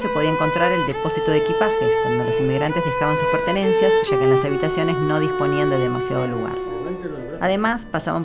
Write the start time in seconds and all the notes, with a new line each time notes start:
0.00 B4
0.92 A4
2.68 B4
3.62 A4
4.06 G4
4.47 F#4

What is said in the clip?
se podía encontrar el depósito de equipajes, donde los inmigrantes dejaban sus pertenencias, ya que en las habitaciones no disponían de demasiado lugar. Además, pasaban